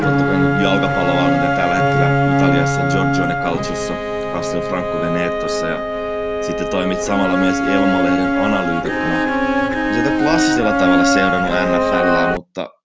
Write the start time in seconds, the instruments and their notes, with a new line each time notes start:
0.00 double bass C#3, cello C#4, oboe G#4, clarinet F5
0.92 double bass C#4
1.77 double bass C#3
3.54 double bass G#3, cello C4, clarinet D#5
7.08 cello C#4, double bass C#4, clarinet F5
8.86 double bass C4, cello D#4, clarinet G#5
9.28 cello C#4
9.73 cello D#4
10.18 clarinet F#5
10.58 cello C#4, double bass C#4, clarinet F5
11.48 double bass G#3, cello C4, clarinet D#5
11.92 oboe F#4